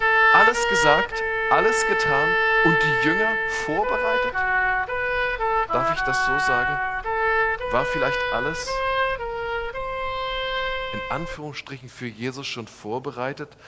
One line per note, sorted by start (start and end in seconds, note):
0.00 0.53 A4
0.53 1.07 A#4
1.11 3.81 A4
3.82 4.32 B4
4.32 4.86 F#4
4.87 5.38 B4
5.38 5.65 A4
5.69 5.95 E4
5.95 7.03 F#4
7.04 7.58 A4
7.59 8.65 B4
8.65 9.18 C5
9.18 9.72 A#4
9.73 11.35 C5